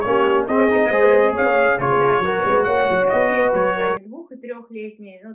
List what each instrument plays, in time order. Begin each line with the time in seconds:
0.00 tuba A#3, trombone C#4, trumpet C#5
0.07 horn G4
0.46 tuba C4, trombone C4, horn G#4, trumpet D#5
0.70 trombone D#4
0.89 tuba G#3, trombone G#4, horn C5
1.32 tuba C#4, horn C#5, trumpet F5
1.78 tuba C#3, trombone F4, horn G#4, trumpet C#5
2.19 tuba F#3, trombone F#4, horn A#4
2.45 tuba G#3, horn B4
2.63 tuba A#3, horn C#5, trumpet F#5
2.90 tuba F#3
3.08 tuba B3, trumpet D#5
3.34 horn B4
3.53 tuba F#3, trumpet C#5
3.75 horn A#4